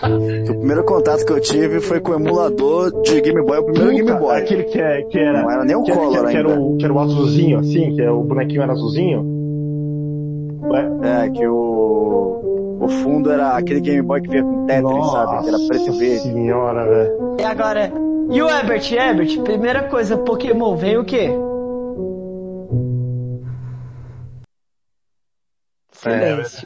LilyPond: \new Staff \with { instrumentName = "tuba" } { \time 4/4 \tempo 4 = 82 a,4 a4 gis8 fis8 gis4 | a2. d'4~ | d'4 d2.~ | d2~ d8 d'8 c'8 ais8 |
a8 ais8 g8 c'4 f4 c'8~ | c'8 cis'8 dis'8 f'8 cis'8 fis'8 a8 b8 | cis'8 dis'8 b8 cis'8 dis'8 b8 cis'8 b8 | ais8 fis8 b4 fis4 b,4 | }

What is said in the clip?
o primeiro contato que eu tive foi com o emulador de Game Boy, o primeiro Puta, Game Boy. Aquele que, é, que era. Não era nem o que, Color que, que, ainda. Era o, que era o azulzinho, assim, que é, o bonequinho era azulzinho. É, é que o, o fundo era aquele Game Boy que vinha com Tetris, Nossa sabe? Que era preto e verde. senhora, velho. E agora, e o Herbert, Herbert, primeira coisa, Pokémon, vem o quê? Silêncio.